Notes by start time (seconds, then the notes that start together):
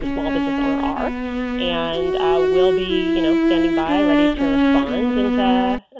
0.01 C#4
0.96 B3
1.94 F#4
2.89 E4
3.87 D4
4.37 C#4
4.87 B3